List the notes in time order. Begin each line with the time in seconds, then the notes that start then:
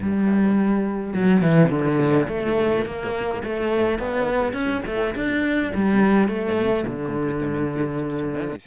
0.02 G3
1.13 F#3
1.41 E3
1.70 D3
2.28 A3
2.85 A#3
3.43 A3
3.98 B3
4.53 C#4
4.86 A3
5.15 D4
5.74 G3
6.28 A3
6.86 D3